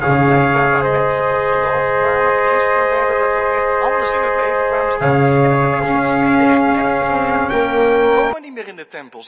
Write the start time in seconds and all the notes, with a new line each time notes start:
0.00 C#3 G#4 C#5 F5
0.82 G#3 C5 D#5
5.00 C#3 C#5 F5
5.81 C#4 G#4
7.08 C4
7.49 A#3 A#4 G5